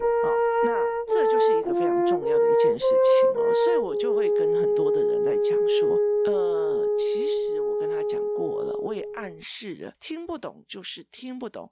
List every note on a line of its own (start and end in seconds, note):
0.00 1.08 A#4
1.08 1.63 A4
1.65 2.21 F4
2.21 2.77 A#4
2.80 3.34 C5
3.34 3.87 A#4
3.87 9.42 G#4